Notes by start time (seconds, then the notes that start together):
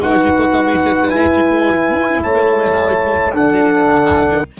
0.00 D#4 F#4 B4 F#5
1.09 E4 G#5
2.23 A3 C#5 A5
3.33 D4 A4 F#5